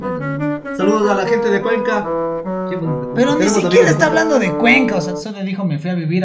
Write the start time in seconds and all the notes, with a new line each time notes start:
0.01 B3
0.19 C#4
0.38 D4
0.64 C#4
0.79 D4
1.00 B3
1.24 A#3
1.60 B3
2.02 E3
2.44 F#3
2.82 B2
3.20 B3
3.44 A3
3.61 G#3
4.04 A3
4.41 D3